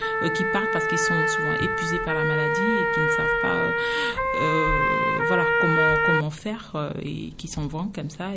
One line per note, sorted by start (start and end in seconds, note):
0.00 2.07 A4
2.07 4.14 A#4
4.16 5.19 C5
5.19 6.21 A#4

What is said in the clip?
euh, qui partent parce qu'ils sont souvent épuisés par la maladie et qui ne savent pas, euh, euh, voilà, comment comment faire euh, et qui s'en vont comme ça.